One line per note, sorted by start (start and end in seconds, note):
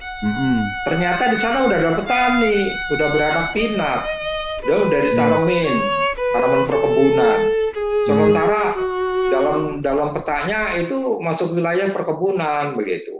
0.00 2.05 F#5
2.05 2.52 F5
2.52 3.55 F#5
3.58 4.61 D#5
4.62 5.63 B4
5.63 6.15 C#5
6.16 6.68 B4
6.70 7.73 A4
7.74 8.75 G#4
8.75 9.78 F#4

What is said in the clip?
Hmm. Ternyata di sana udah ada petani, udah beranak pinak, udah udah hmm. Tanaman perkebunan. Sementara hmm. dalam dalam petanya itu masuk wilayah perkebunan begitu.